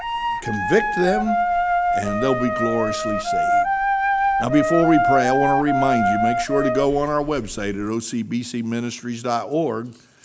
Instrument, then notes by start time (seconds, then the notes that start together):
flute
0.00 A#5
0.43 G#5
1.03 F#5
1.24 F5
2.02 D#5
3.23 F5
3.64 G5
4.47 D#5
4.82 F5
5.23 G5
5.65 F5
6.47 D#5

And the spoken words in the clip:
convict them and they'll be gloriously saved. Now, before we pray, I want to remind you make sure to go on our website at ocbcministries.org